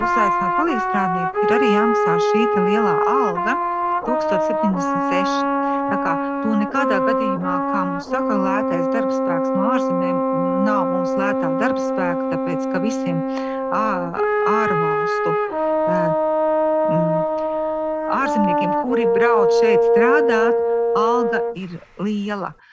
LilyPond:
\new Staff \with { instrumentName = "trombone" } { \time 4/4 \tempo 4 = 89 f'4 fis'4 gis'2~ | gis'4 f'4 dis'4 cis'4~ | cis'2 c'4 cis'4 | c'1~ |
c'1~ | c'4 gis'2 dis'4~ | dis'2. d'4 | ais1 | }